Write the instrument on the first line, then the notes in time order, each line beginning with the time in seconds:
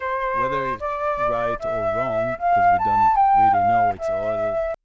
flute
0.00 C5
0.79 D5
1.59 E5
2.38 F5
2.78 A5
3.15 G5
3.53 F5
3.98 E5